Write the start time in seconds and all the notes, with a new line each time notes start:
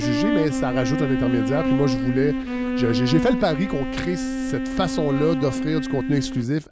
0.00 D4
0.47 C4
2.45 B3
3.46 C4